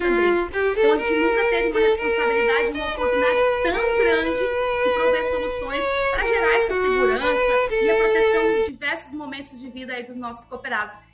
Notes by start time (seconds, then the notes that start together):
0.00 F4
0.53 G4
0.76 A4
0.98 A#4
1.73 A4
1.97 A#4
2.74 D#5
2.96 B4
3.73 A#4
4.23 B4
5.69 C#5
6.21 A#4
6.69 F#4
7.19 B4
7.69 A4